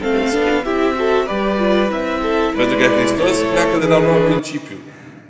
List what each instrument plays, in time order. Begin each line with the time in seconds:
0.00 cello A3, viola C4, violin A4 F5
0.32 cello B3, viola D4
0.64 cello C4, viola E4, violin G4 E5
0.95 viola F#4, violin A4
1.25 cello G3, viola G4, violin B4 D5
1.58 viola F4
1.88 cello C4, viola E4, violin E5
2.22 violin A4
2.53 cello G#3, violin B4 D5
3.17 cello A3, violin A4 C#5
3.79 cello E3, violin G#4 B4
4.10 viola D4